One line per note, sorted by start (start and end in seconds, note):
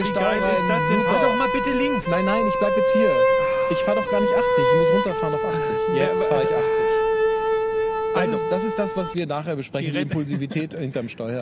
0.00 2.02 B4
2.04 4.06 C5
4.06 5.08 B4
5.08 9.14 A4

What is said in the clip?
Wie Stau geil rein. ist das denn? Fahr Super. doch mal bitte links. Nein, nein, ich bleib jetzt hier. Ich fahre doch gar nicht 80. Ich muss runterfahren auf 80. Jetzt fahre ich 80. Das, Also. ist, das ist das, was wir nachher besprechen, Die die, Impulsivität hinterm Steuer.